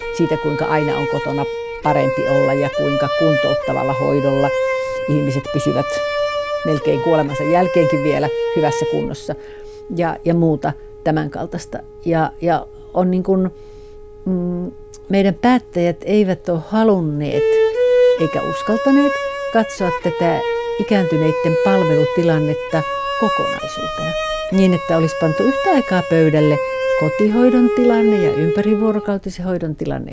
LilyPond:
\new Staff \with { instrumentName = "violin" } { \time 4/4 \tempo 4 = 66 ais'2 c''4 d''4 | c''2 d''4. ais'8 | c''4 ais'4 gis'2~ | gis'1~ |
gis'2. a'8 b'8 | cis''4.~ cis''16 b'16 ais'4 b'4~ | b'4 cis''4 dis''4 cis''4~ | cis''4 c''4 gis'2 | }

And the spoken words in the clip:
siitä, kuinka aina on kotona parempi olla ja kuinka kuntouttavalla hoidolla ihmiset pysyvät melkein kuolemansa jälkeenkin vielä hyvässä kunnossa ja, ja muuta tämän kaltaista. Ja, ja on niin kuin, mm, meidän päättäjät eivät ole halunneet eikä uskaltaneet katsoa tätä ikääntyneiden palvelutilannetta kokonaisuutena. Niin, että olisi pantu yhtä aikaa pöydälle kotihoidon tilanne ja ympärivuorokautisen hoidon tilanne